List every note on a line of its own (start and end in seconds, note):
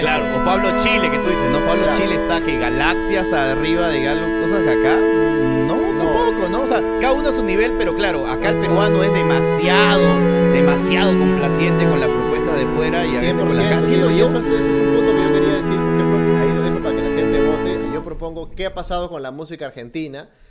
0.00 2.42 G#3
0.00 1.22 B3
0.00 2.40 B4
0.00 1.22 E5
1.23 9.60 E4
1.23 2.41 D5
2.41 8.43 A3
2.41 8.40 A4
2.41 8.40 C#5
8.40 9.60 E3
8.40 10.79 G#4
8.40 9.60 B4
9.60 10.80 F3
9.60 12.00 C#4
9.60 10.21 C#5
10.21 10.81 B4
10.79 11.39 F#3
10.79 13.19 F#4
10.79 13.22 A4
11.39 11.99 E3
12.02 13.22 D#3
12.02 14.44 B3
13.22 14.42 E3
13.22 18.05 E4
13.22 14.42 G#4
14.42 15.02 C#3
14.42 15.63 C#4
14.42 15.61 A4
15.02 15.60 D3
15.60 16.80 E3
15.60 16.82 B3
15.60 16.81 G#4
16.80 18.00 A2
16.80 18.03 C#4
16.80 18.02 A4